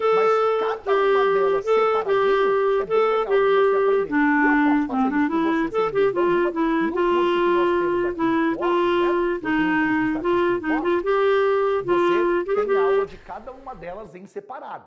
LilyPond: \new Staff \with { instrumentName = "clarinet" } { \time 4/4 \tempo 4 = 147 a'2 g'2 | a'4 g'2 a'4 | g'2 d'2 | c'8 d'8 e'4 a'8 g'8 f'4 |
e'4 f'2. | e'4 f'2 dis'4~ | dis'4 f'4 dis'8 f'8 g'4~ | g'4 f'4. g'16 gis'16 g'4 | }